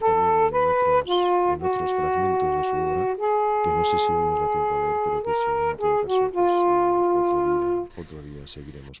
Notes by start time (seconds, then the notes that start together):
0.00 A4
0.50 B4
1.04 F4
1.58 F#4
3.17 G#4
5.22 A#4
5.78 G#4
6.04 F#4
6.31 F4